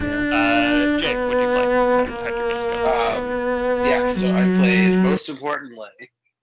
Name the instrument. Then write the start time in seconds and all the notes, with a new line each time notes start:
cello
0.00 D4
1.03 B3
2.08 A#3
3.12 B3
4.15 F#3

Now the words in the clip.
Yeah. Uh, Jay, what do you play? How how'd your games go? Um, yeah, so I played most importantly